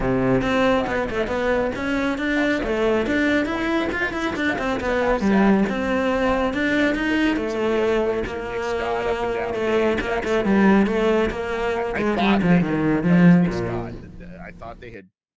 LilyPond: \new Staff \with { instrumentName = "cello" } { \time 4/4 \tempo 4 = 138 c4 c'4 b8 a8 b4 | cis'4 d'4 a4 d'4 | e'4 f'8 e'8 d'8 c'8 b4 | g4 c'2 d'4 |
dis'4 a2 ais4~ | ais2 a4 ais8 a8 | g4 a4 ais4. gis8 | g8 f8 dis4 f4 ais,4 | }